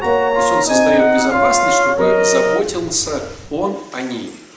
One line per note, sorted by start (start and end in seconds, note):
0.00 0.68 A#3
0.00 0.33 F#4
0.00 0.68 C#5
0.00 0.66 A#5
0.35 0.65 F4
0.65 1.34 C4
0.65 1.30 D#4
0.65 1.32 D#5
0.65 0.99 G#5
0.99 1.31 F#5
1.31 1.97 C#4
1.31 1.97 F4
1.31 2.62 C#5
1.31 1.96 F5
1.97 2.62 F#3
1.97 2.62 A#4
1.97 2.65 D#5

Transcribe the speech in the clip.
То есть он создает безопасность, чтобы заботился он о ней.